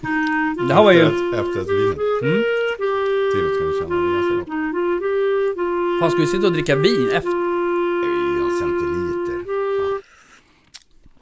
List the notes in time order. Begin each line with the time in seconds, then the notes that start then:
0.03 D#4
0.55 F4
1.66 G4
1.95 G#4
2.21 A#4
2.78 G4
3.87 F4
4.46 D#4
4.72 F4
4.99 G4
5.55 F4
6.68 G4
7.22 F4
9.44 G4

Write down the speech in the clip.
Det här var ju Efterrätt- Efterrättsvinet. Mm. Till så kan ni känna, det är ganska gott. Fan ska vi sitta och dricka vin efter? Ju en centiliter. Fan.